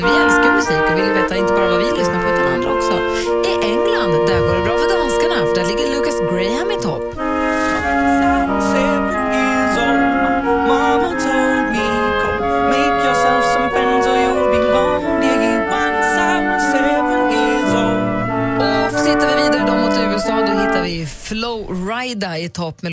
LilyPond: <<
  \new Staff \with { instrumentName = "flute" } { \time 4/4 \tempo 4 = 92 ais'4. c''8 d''4 c''4~ | c''4 d''2.~ | d''2. dis''4 | f''4 dis''2 f''4 |
fis''4 gis''2 f''4~ | f''4 fis''4 d''4 e''4 | fis''2. e''4~ | e''4 d''4 e''2 | }
  \new Staff \with { instrumentName = "oboe" } { \time 4/4 f'4 g'8 a'8 ais'4 a'4 | c''4 ais'2.~ | ais'2. gis'4~ | gis'4 ais'4 gis'2 |
ais'4 gis'4 c''4 cis''4~ | cis''2 b'4 a'4~ | a'2 b'2 | a'8 g'8 fis'4 b'4 a'8 g'8 | }
  \new Staff \with { instrumentName = "clarinet" } { \time 4/4 d'4 dis'4 f'2~ | f'1~ | f'2. dis'4 | cis'2 c'4 cis'4~ |
cis'4 dis'4 gis'2~ | gis'4 fis'2 e'4 | d'1 | cis'4 d'2 cis'4 | }
  \new Staff \with { instrumentName = "bassoon" } { \time 4/4 ais4 dis4 ais4 f4 | a4 ais2.~ | ais2. c'4 | cis'4 g4 gis4 cis'8 c'8 |
ais4 c'4 gis4 cis'4 | b4 ais4 b4 cis'4 | d'4. cis'8 b8 a8 g4 | a4 d4 g4 a4 | }
>>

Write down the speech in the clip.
vi älskar musik och vill ju veta inte bara vad vi lyssnar på utan andra också. I England, där går det bra för danskarna för där ligger Lucas Graham i topp. Once I was seven years old, my mama told me, Go make yourself some friends or you'll be lonely. Once I was seven years old. Och tittar vi vidare då mot USA då hittar vi Flow Rida i topp med